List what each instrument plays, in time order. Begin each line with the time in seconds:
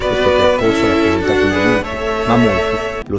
0.00 cello B3, viola F#4, violin B4 D5
0.57 cello C#4, viola E4, violin A4 E5
1.21 cello D4, viola F#4, violin F#5
1.50 viola G#4, violin B4
1.81 cello A3, viola A4, violin C#5 E5